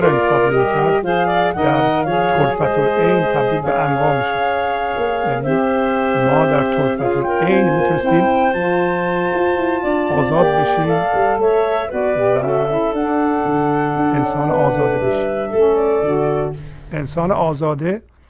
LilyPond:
<<
  \new Staff \with { instrumentName = "flute" } { \time 4/4 \tempo 4 = 116 d''4 dis''4 f''4 fis''4 | f''4 dis''2 f''4~ | f''2~ f''8 e''4.~ | e''4. f''8 g''8 gis''4 g''8~ |
g''8 a''2.~ a''8 | g''4 f''4 e''4 d''4 | e''4 fis''2.~ | fis''4 e''4. d''4. | }
  \new Staff \with { instrumentName = "clarinet" } { \time 4/4 ais'2 c''8 d''8 dis''4 | cis''4 c''2 cis''4~ | cis''2~ cis''8 c''4.~ | c''4. gis'8 ais'8 c''4.~ |
c''2. d''4~ | d''2 cis''4 b'4 | a'1 | b'2 a'2 | }
  \new Staff \with { instrumentName = "saxophone" } { \time 4/4 f'4 g'4 gis'4 ais'4 | gis'1~ | gis'2~ gis'8 g'4.~ | g'4. f'2 e'8~ |
e'8 f'2.~ f'8 | g'4 a'2 fis'8 g'8 | fis'8 e'8 d'2.~ | d'2 cis'4 fis'4 | }
  \new Staff \with { instrumentName = "tuba" } { \time 4/4 ais4 g4 f4 dis4 | f8 fis8 gis2 cis'4~ | cis'4. ais4 c'4.~ | c'4. cis'4 c'8 ais8 c'8~ |
c'8 f4. f'8 e'8 d'8 c'8 | ais4 a8 g8 a4 b4 | cis'4 d'4 d4 d'8 cis'8 | b8 a8 g4 a4 d4 | }
>>